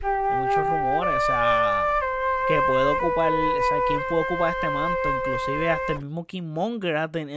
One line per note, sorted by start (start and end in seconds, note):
0.02 1.01 G4
1.01 2.00 D5
2.00 2.99 C5
2.99 3.97 B4
3.97 5.97 C5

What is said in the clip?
Hay muchos rumores. O sea, que puede ocupar. O sea, quién puede ocupar este manto. Inclusive hasta el mismo Monger ha,